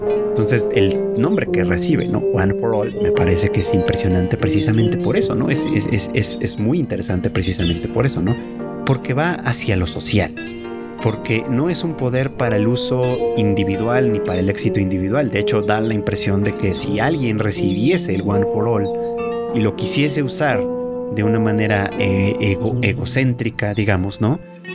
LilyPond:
\new Staff \with { instrumentName = "tuba" } { \time 4/4 \tempo 4 = 82 gis4 g4 f4 g4 | gis4 ais4 dis8 f8 g8 dis8 | ais1~ | ais1~ |
ais4 b4 ais4 gis4 | fis4 gis2 cis4 | f4 ais2 fis4 | b4 ais4 b4 b,4 | }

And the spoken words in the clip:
Entonces, el nombre que recibe, ¿no? One for All, me parece que es impresionante precisamente por eso, ¿no? Es, es, es, es, muy interesante precisamente por eso, ¿no? Porque va hacia lo social. porque no es un poder para el uso individual ni para el éxito individual. De hecho, da la impresión de que si alguien recibiese el One for All y lo quisiese usar de una manera eh, egocéntrica, digamos, ¿no?